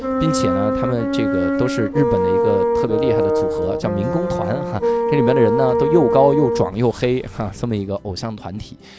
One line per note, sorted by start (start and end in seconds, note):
0.00 0.95 C4
0.95 1.90 C#4
1.93 2.87 A#3
2.87 3.81 D#3
3.81 4.77 F3
4.80 6.70 A#3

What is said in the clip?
并且呢，他们这个都是日本的一个特别厉害的组合，叫民工团哈。这里面的人呢，都又高又壮又黑哈，这么一个偶像团体。